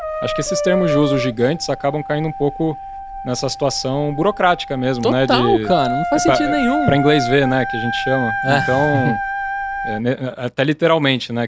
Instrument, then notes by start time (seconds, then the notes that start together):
flute
0.00 D#5
0.45 D5
1.30 G5
5.64 F5
7.40 G5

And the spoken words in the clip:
Acho que esses termos de uso gigantes acabam caindo um pouco nessa situação burocrática mesmo, Total, né? Total, cara, não faz é sentido pra, nenhum. Para inglês ver, né? Que a gente chama. É. Então, é, né, até literalmente, né?